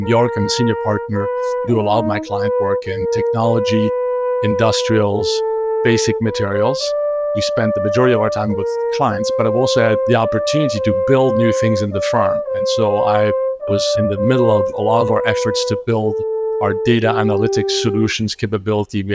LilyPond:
\new Staff \with { instrumentName = "horn" } { \time 4/4 \tempo 4 = 106 ais'2 b'4 dis'4 | b'4 ais'4 b'2~ | b'4 a'2 b'8 c''8 | d''2. ais'4 |
c''2 d''4 c''4~ | c''4 d''4 c''2 | d''4 c''4 b'2 | a'2 g'2 | }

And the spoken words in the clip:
New York. I'm a senior partner. I do a lot of my client work in technology, industrials, basic materials we spent the majority of our time with clients, but I've also had the opportunity to build new things in the firm. And so I was in the middle of a lot of our efforts to build our data analytics solutions capability. We